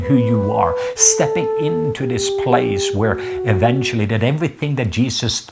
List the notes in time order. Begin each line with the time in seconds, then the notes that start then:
0.00 B4
0.96 A4
1.99 G4
3.01 F#4